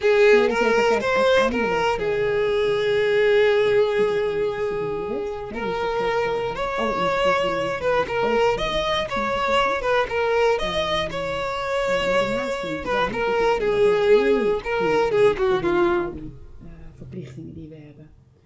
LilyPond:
\new Staff \with { instrumentName = "violin" } { \time 4/4 \tempo 4 = 119 gis'4 ais'4 c''4 ais'4 | gis'1~ | gis'2. ais'4~ | ais'4 cis''2~ cis''8 b'8 |
ais'4 dis''4 cis''4. b'8 | ais'4 dis''4 cis''2~ | cis''4. b'8 ais'4 gis'4~ | gis'4 ais'4 gis'8 fis'8 f'4 | }